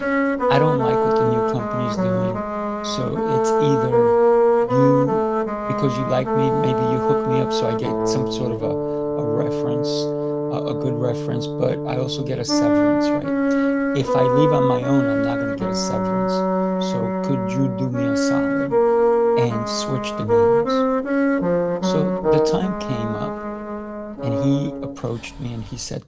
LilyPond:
\new Staff \with { instrumentName = "bassoon" } { \time 4/4 \tempo 4 = 77 cis'8 b8 a4 gis8 fis8 gis4 | a4 ais4 b8 a8 gis4 | a2 a,4 d4~ | d1 |
d'4 cis'4 b4 cis'4 | fis2. cis'4 | ais4 gis4 ais8 c'8 cis'8 f8 | fis8 dis8 gis2 cis4 | }